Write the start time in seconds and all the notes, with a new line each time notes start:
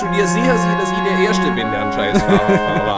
0.00 F3 F4 C#5 G#5
0.81 F#3
1.56 G#3 C#4 F#5
2.16 D#4 C5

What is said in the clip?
du dir sicher sein, dass ich der Erste bin, der einen scheiß Fahrradfahrer